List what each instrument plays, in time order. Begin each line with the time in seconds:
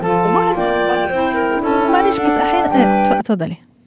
0.00 double bass F3, saxophone F4, clarinet A4, flute A5
0.54 double bass A#3, clarinet D5, flute G5
1.08 double bass C4, saxophone E4, clarinet C5
1.33 clarinet A#4
1.62 double bass C#4, clarinet A4, flute A5
1.87 flute G5
2.15 double bass D4, saxophone D4, flute F#5
2.70 double bass G3, clarinet B4, flute G5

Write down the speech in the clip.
وما عنده مبرر. ومعلش بس أحيانا آه، تفضلي.